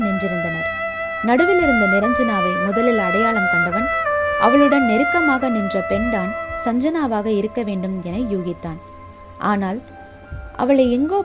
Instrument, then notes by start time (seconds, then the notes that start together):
trumpet
0.00 E5
1.37 F5
2.02 D5
2.71 E5
3.34 F5
3.71 E5
4.04 D5
4.71 F5
5.40 E5
6.74 D5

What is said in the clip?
நின்றிருந்தனர். நடுவில் இருந்த நிரஞ்சனாவை முதலில் அடையாளம் கண்டவன் அவளுடன் நெருக்கமாக நின்ற பெண்தான் சஞ்சனாவாக இருக்க வேண்டும் என யூகித்தான். ஆனால் அவளை எங்கோ